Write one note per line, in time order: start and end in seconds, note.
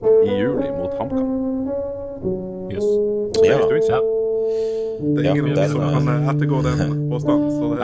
0.02 0.27 A3
0.27 0.55 B3
0.56 1.10 C#4
1.10 1.65 C4
1.65 2.21 C#4
2.23 2.75 F#3
2.75 3.30 G#3
3.33 4.99 A3
4.99 7.21 D3
7.24 7.77 D4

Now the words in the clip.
i juli mot HamKam. Yes. Så det er Ja. en stund siden. Det er Ja, ingen av det er som kan eh, ettergå den påstanden, så det